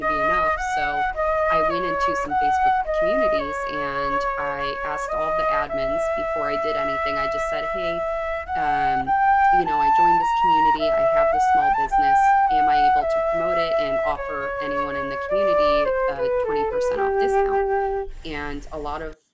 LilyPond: \new Staff \with { instrumentName = "flute" } { \time 4/4 \tempo 4 = 106 dis''4 fis''4 dis''4 cis''4 | fis''4 dis''4 cis''2~ | cis''4 dis''4 e''2~ | e''2. fis''4 |
g''4 a''4 ais''4 e''4 | fis''8 g''16 a''16 g''4 fis''4 e''4~ | e''4 cis''2 d''4 | c''8 b'8 a'8 b'8 g'2 | }